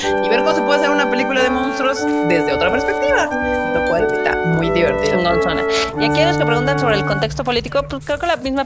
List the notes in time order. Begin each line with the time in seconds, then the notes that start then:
0.00 G3 D4 B4 G5
1.31 A3 C#4 A4
1.95 D4 F#5
2.69 C#4
3.29 B3 B4 G5
3.96 A3 F#4 F#5
4.62 G3 B4 E5
5.26 A3 C#4 A4
5.93 D3 D4 F#5
6.61 C#4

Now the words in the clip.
y ver cómo se puede hacer una película de monstruos desde otra perspectiva, lo cual está muy divertido. Chingonzona. Y aquí a los que preguntan sobre el contexto político, pues creo que la misma